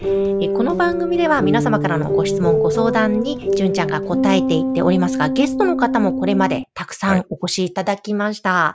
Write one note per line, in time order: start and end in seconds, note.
0.02 0.68 G3
0.68 1.36 F#3
1.39 2.07 D3
2.08 2.42 G3
2.42 2.73 A3
2.73 3.41 B3
3.43 4.11 G3
4.11 6.64 C4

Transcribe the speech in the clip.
この番組では皆様からのご質問、ご相談に純ちゃんが答えていっておりますが、ゲストの方もこれまでたくさんお越しいただきました。